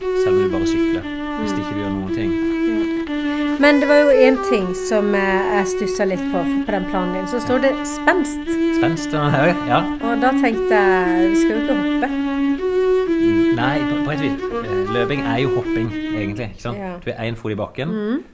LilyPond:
\new Staff \with { instrumentName = "viola" } { \time 4/4 \tempo 4 = 117 fis'4 e'4 d'2 | e'2 d'4 b'4 | a'8 g'8 fis'2. | cis'4 d'2.~ |
d'8 e'4 d'2 cis'8~ | cis'8 fis'4 e'4 d'4 cis'8~ | cis'8 fis'4 e'4 d'4 cis'8 | fis'16 ais16 fis'8 g'8 cis'8 fis'8 e'8 dis'4 | }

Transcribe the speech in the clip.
selv om du bare sykler. Hvis ikke du gjør noen ting. Ja. Men det var jo én ting som eh, jeg stussa litt på på den planen din. Så står det 'spenst'. Spenst ja. Og da tenkte jeg vi skal jo ikke hoppe. Nei, på, på et vis. eh, Løping er jo hopping, egentlig. ikke sant? Ja. Du er én fot i bakken.